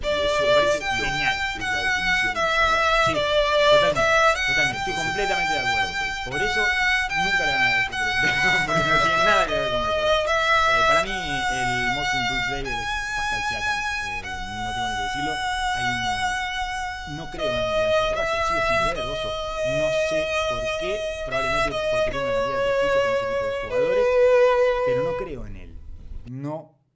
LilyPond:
\new Staff \with { instrumentName = "violin" } { \time 4/4 \tempo 4 = 76 d''4 g''4 fis''4 e''4 | d''4 e''8 fis''8 g''2 | fis''4 g''4 fis''4 e''4 | dis''4 e''4 fis''2 |
gis''2 fis''2~ | fis''2 dis''4 e''4 | dis''2. e''8 dis''8 | cis''2 b'2 | }